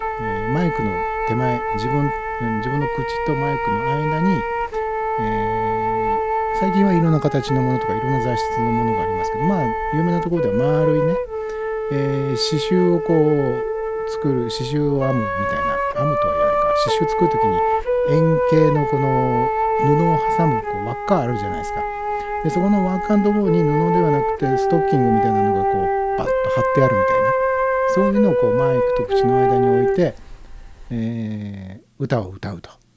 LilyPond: \new Staff \with { instrumentName = "flute" } { \time 4/4 \tempo 4 = 64 a'2. ais'4~ | ais'4 a'2~ a'8 gis'8 | a'2. b'4 | a'1 |
cis''4 d''4 a'4 b'4 | a'2 gis'2~ | gis'4 a'4 g'2 | c''2 b'4 g'4 | }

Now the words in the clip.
えーマイクの手前自分自分の口とマイクの間に、えー最近はいろんな形のものとかいろんな材質のものがありますけどまあ有名なところでは丸いね、えー刺繍をこう作る刺繍を編むみたいな編むとは言わないか刺繍作る時に円形のこの布を挟むこう輪っかあるじゃないですか。でそこの輪っかのところに布ではなくてストッキングみたいなのがこうバッと貼ってあるみたいなそういうのをこうマイクと口の間に置いて、えー歌を歌うと。